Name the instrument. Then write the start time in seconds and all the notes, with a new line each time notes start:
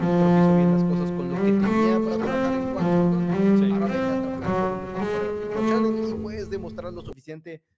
double bass
0.00 F3
1.37 G3
1.66 A3
2.26 C4
2.79 F3
3.33 G3
3.88 C4
4.45 F#3
4.99 G#3
5.55 A3